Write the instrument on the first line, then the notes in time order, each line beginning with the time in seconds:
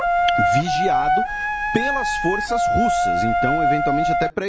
flute
0.00 F5
0.64 F#5
1.24 G#5
2.48 F5